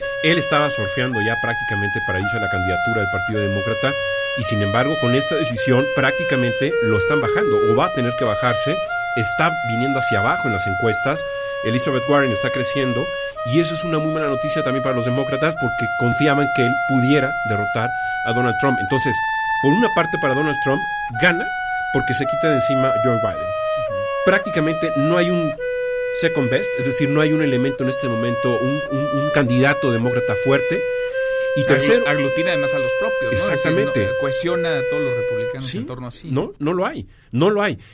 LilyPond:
\new Staff \with { instrumentName = "clarinet" } { \time 4/4 \tempo 4 = 54 cis''4 gis''4 f''4 cis''4 | dis''4 c''4 ais'8 gis'8 dis''4 | f''2 cis''2 | dis''2 f''2 |
fis''4 a''4 gis''4 fis''4 | e''4 dis''8 cis''8 dis''4 b'4~ | b'4 cis''4 d''8 cis''8 b'4 | c''2. b'4 | }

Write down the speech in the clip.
él estaba surfeando ya prácticamente para irse a la candidatura del Partido Demócrata y sin embargo con esta decisión prácticamente lo están bajando o va a tener que bajarse, está viniendo hacia abajo en las encuestas, Elizabeth Warren está creciendo y eso es una muy mala noticia también para los demócratas porque confiaban que él pudiera derrotar a Donald Trump. Entonces, por una parte para Donald Trump gana porque se quita de encima a Joe Biden. Prácticamente no hay un second best, es decir, no hay un elemento en este momento, un, un, candidato demócrata fuerte. Y tercero, aglutina además a los propios, Exactamente. cuestiona a todos los republicanos en torno a sí. No, no lo hay, no lo hay.